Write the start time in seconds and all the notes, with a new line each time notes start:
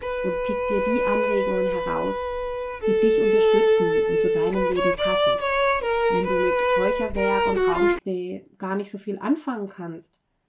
0.01 B4
2.80 A4
4.53 B4
4.75 C#5
4.97 D5
5.40 C#5
5.81 A#4
6.24 B4
7.15 A#4
7.55 F#4
7.75 F4